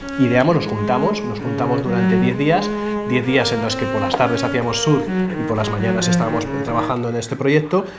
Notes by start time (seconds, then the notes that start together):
0.00 C#4
0.49 G#3
1.40 C#3
1.84 F#3
2.33 G#3
3.23 A#3
3.68 C4
4.16 C#4
4.62 A#3
5.06 F#3
5.33 D#3
5.57 G#3
5.78 F#3
5.99 F3
6.22 D#3
6.44 C#3
6.69 D#3